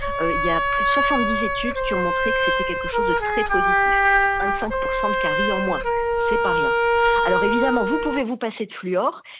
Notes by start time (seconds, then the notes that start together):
0.00 C#5
1.75 C5
2.93 A#4
3.20 G#4
3.49 G4
4.70 C5
5.84 A#4